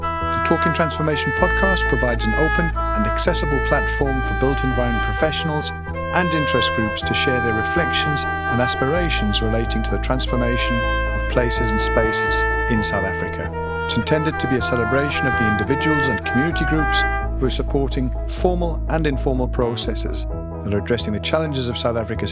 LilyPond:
\new Staff \with { instrumentName = "oboe" } { \time 4/4 \tempo 4 = 111 e'2 a'2 | gis'4 e'4 a'4. g'8~ | g'2. c''4~ | c''4 g'2.~ |
g'2. c''4~ | c''4 a'2.~ | a'4 ais'4 a'8 g'8 f'4 | g'4 a'4 g'8 fis'8 g'4 | }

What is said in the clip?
The Talking Transformation podcast provides an open and accessible platform for built environment professionals and interest groups to share their reflections and aspirations relating to the transformation of places and spaces in South Africa. It's intended to be a celebration of the individuals and community groups who are supporting formal and informal processes that are addressing the challenges of South Africa's